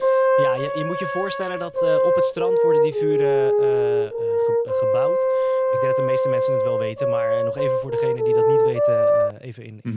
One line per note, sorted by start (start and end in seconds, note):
0.00 0.56 C5
0.56 1.72 C#5
1.74 2.32 C5
2.36 2.91 A#4
2.91 4.08 G#4
4.11 4.67 A#4
4.67 6.96 C5
6.96 7.55 C#5
7.56 7.85 C5
7.88 8.17 A#4
8.17 8.75 A4
8.75 9.30 D5